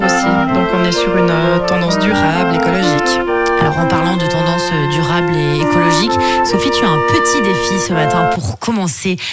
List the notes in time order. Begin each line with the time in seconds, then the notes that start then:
0.00 F3 C4 A4 F5
0.21 G3 A#4
0.45 A3 C5 E5
0.68 F4
0.93 A#3 D5
1.16 A#4
1.41 F3 C5
1.58 A4 D5
1.84 G3 A#4 D#5
1.91 D#4
2.09 D4 G5
2.31 A3 C4 C5 F5
2.53 A#4
2.77 D4 F4 A4
3.01 C4
3.25 A#3 D5 G5
3.71 C4 E4 C5
4.15 F3 F4 A5
5.11 F4
5.57 D4 D5 A#5
6.05 C4 A4 A5
6.47 A#3 D5 A#5
7.89 A3 C5 F5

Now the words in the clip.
aussi. Donc on est sur une euh, tendance durable, écologique. Alors en parlant de tendance euh, durable et écologique, Sophie, tu as un petit défi ce matin pour commencer